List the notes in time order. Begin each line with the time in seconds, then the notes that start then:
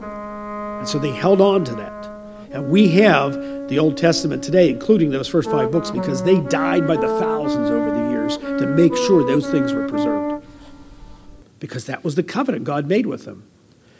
0.00 G#3
2.46 C#4
5.43 A3
5.72 G#3
5.94 F#3
6.43 C#4
6.93 A3
7.40 D4
8.40 C#4
8.88 B3
9.41 C#4
9.90 D4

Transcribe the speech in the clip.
And so they held on to that. And we have the Old Testament today, including those first five books, because they died by the thousands over the years to make sure those things were preserved. Because that was the covenant God made with them.